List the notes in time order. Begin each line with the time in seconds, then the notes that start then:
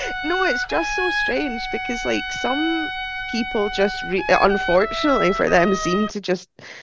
0.00 F#5
0.69 G#5
1.35 F#5
4.17 G#5
4.48 F#5
4.78 E5
5.46 D#5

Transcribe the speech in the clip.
no, it's just so strange because, like, some people just, re unfortunately for them, seem to just,